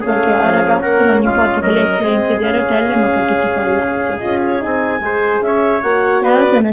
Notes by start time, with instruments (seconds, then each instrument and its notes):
0.00 bassoon A3, horn C#4, trumpet G#4, clarinet F5
0.43 bassoon F3
0.80 bassoon A#3, trumpet A#4, clarinet F#5
1.22 bassoon G#3, trumpet F4, clarinet F5
1.60 bassoon F#3, trumpet A#4, clarinet D#5
2.02 bassoon G#3, horn C4, trumpet G#4
2.40 bassoon C#3, horn C#4, clarinet F5
4.18 bassoon C#4, horn F4, clarinet D#5
4.43 clarinet C#5
4.59 bassoon C4, horn D#4, clarinet G#5
4.99 bassoon G#3, horn G#4, trumpet C5
5.41 bassoon C#4, trumpet C#5, clarinet E5
5.82 bassoon A#3, horn F#4, clarinet F#5
6.22 bassoon B3, trumpet B4, clarinet D5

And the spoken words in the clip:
perché al ragazzo non gli importa che lei sia in sedia a rotelle, ma perché tifa il Lazio. Ciao, sono